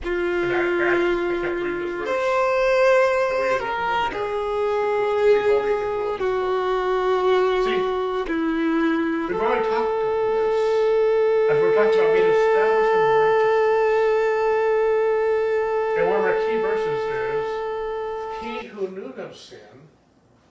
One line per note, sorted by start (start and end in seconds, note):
0.04 2.05 F4
2.05 3.59 C5
3.59 4.11 A#4
4.12 6.19 G#4
6.19 8.26 F#4
8.28 9.31 E4
9.31 18.62 A4